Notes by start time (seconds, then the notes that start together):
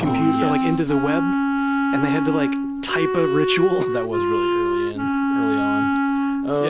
0.00 C4
0.86 C#4
2.88 F#4
4.09 F4
4.94 C#4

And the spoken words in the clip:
computer, like into the web, and they had to like type a ritual. That was really early in early on. Um,